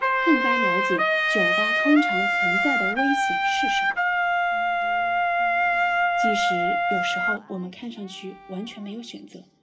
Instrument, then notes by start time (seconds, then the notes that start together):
trumpet
0.00 C5
0.97 D#5
1.95 F5
2.96 G5
3.96 F5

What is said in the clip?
更该了解酒吧通常存在的危险是什么。即使有时候我们看上去完全没有选择，